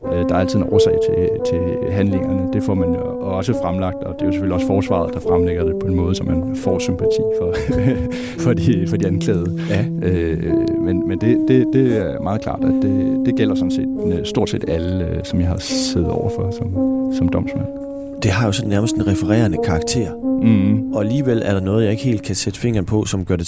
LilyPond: \new Staff \with { instrumentName = "tuba" } { \time 4/4 \tempo 4 = 86 c'4 a4 b4 c'4 | b4 cis'4 d'8 c'8 b8 a8 | g4 c'8 b8 a4 b4 | e2. e'4 |
dis'4 cis'4 c'2 | gis4 cis'4. c'8 ais4 | c'4 cis'2 dis'4 | ais4 c'4 cis'2 | }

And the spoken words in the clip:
Øh, der er altid en årsag til, til handlingerne. Det får man også fremlagt, og det er jo selvfølgelig også forsvaret, der fremlægger det på en måde, så man får sympati for, for, de, for de anklagede. Ja. Øh, men men det, det, det er meget klart, at det, det gælder sådan set stort set alle øh, som jeg har siddet overfor som, som domsmand. Det har jo sådan nærmest en refererende karakter. Mm. Og alligevel er der noget, jeg ikke helt kan sætte fingeren på, som gør det